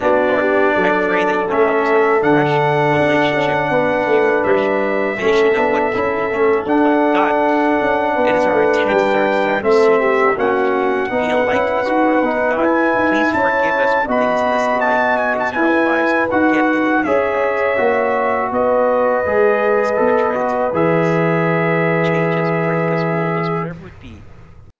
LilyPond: <<
  \new Staff \with { instrumentName = "trumpet" } { \time 4/4 \tempo 4 = 81 d''2 e''4 fis''4~ | fis''2 e''2~ | e''4 fis''2. | g''4 e''4 fis''2~ |
fis''4 gis''4 a''4 b''4 | a''8 gis''16 a''16 gis''4 fis''4 e''4~ | e''4 dis''2. | e''1 | }
  \new Staff \with { instrumentName = "horn" } { \time 4/4 fis'8 g'8 a'2.~ | a'4 b'2 a'4~ | a'2. b'4~ | b'4 a'8 g'8 fis'4 b'4~ |
b'2 cis''4 dis''4~ | dis''4 b'2 cis''4~ | cis''4 b'2.~ | b'1 | }
  \new Staff \with { instrumentName = "trombone" } { \time 4/4 d'2 cis'4 d'4~ | d'2. cis'8 d'8 | e'8 cis'8 d'2.~ | d'4 c'4 cis'4 dis'8 e'8 |
fis'8 dis'8 e'2 fis'4~ | fis'4 e'4 fis'4 gis'4 | fis'2 gis'4 a'8 fis'8 | gis'1 | }
  \new Staff \with { instrumentName = "tuba" } { \time 4/4 b4 fis4 a4 d4 | d'8 cis'8 b8 a8 g4 a8 b8 | cis'8 a8 d'4. cis'8 b8 a8 | g4 a4 ais4 b8 cis'8 |
dis'8 b8 e'8 dis'8 cis'4 b4~ | b4 e'4 dis'4 cis'4 | ais4 b4 gis4 b4 | e1 | }
>>